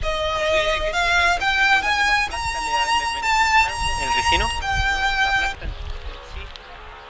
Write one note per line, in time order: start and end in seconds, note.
0.02 0.92 D#5
0.92 1.38 F5
1.40 1.82 G5
1.82 2.28 G#5
2.31 3.22 A#5
3.22 3.68 A5
3.68 4.60 A#5
4.61 5.54 G5